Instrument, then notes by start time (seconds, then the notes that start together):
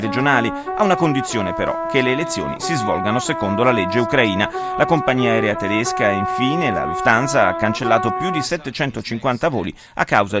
trombone
0.00 C#4
0.65 F#4
1.29 E4
2.61 F#4
3.25 E4
4.53 F#4
5.17 G4
5.53 E4
5.84 F#4
7.16 E4
7.83 F#4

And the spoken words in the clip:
regionali, a una condizione però, che le elezioni si svolgano secondo la legge ucraina. La compagnia aerea tedesca, infine, la Lufthansa, ha cancellato più di 750 voli a causa